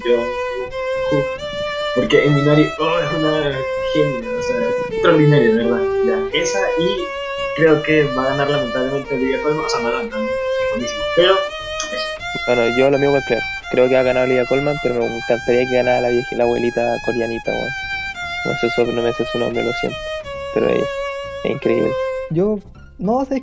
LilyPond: \new Staff \with { instrumentName = "violin" } { \time 4/4 \tempo 4 = 86 b'4 c''4 d''4 e''4 | d''4 c''4 b'4 a'4 | g'4 b'4 cis''4 d''4~ | d''4 ais'4. c''4 d''8~ |
d''8 dis''4 f''4 g''4 f''8~ | f''4. g''2 gis''8~ | gis''4 g''4 f''4 dis''4 | f''8 dis''8 cis''2 c''4 | }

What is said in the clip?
John Woo. Porque en Minari, oh, es una genia, o sea, extraordinaria, de verdad. Ya, esa y creo que va a ganar lamentablemente Olivia Colman, o sea, no es buenísimo, pero eso. Bueno, yo lo mismo que Claire. Creo que va a ganar Olivia Colman, pero me encantaría que ganara la vieja, la abuelita coreanita, weón. No, sé su, no me sé su nombre, lo siento. Pero ella, es increíble. Yo, no, es